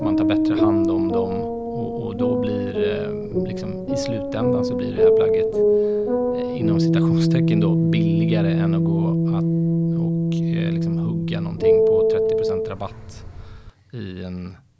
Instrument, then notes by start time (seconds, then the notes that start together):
tuba
0.00 D#4
0.57 E4
1.09 A#3
2.18 B3
2.73 G#3
3.33 F#3
3.87 C#4
4.40 B3
4.96 A3
5.52 G#3
6.06 B3
6.59 E3
11.60 A3